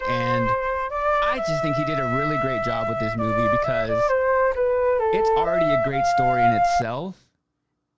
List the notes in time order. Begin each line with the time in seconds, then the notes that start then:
0.00 C5
0.90 D5
1.36 E5
3.18 D5
3.63 E5
3.88 D5
4.08 C5
4.55 B4
4.99 A4
5.44 E5
5.91 F5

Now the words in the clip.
and I just think he did a really great job with this movie because it's already a great story in itself.